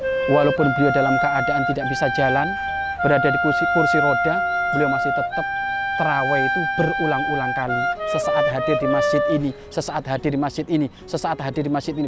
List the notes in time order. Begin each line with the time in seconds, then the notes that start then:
0.00 C5
0.57 F5
1.79 G5
2.97 F5
5.30 G5
7.66 F5
7.96 D#5
8.22 D5
8.55 D#5
8.80 D5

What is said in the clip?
walaupun beliau dalam keadaan tidak bisa jalan berada di kursi, kursi roda beliau masih tetap terawih itu berulang-ulang kali. Sesaat hadir di masjid ini, sesaat hadir di masjid ini, sesaat hadir di masjid ini.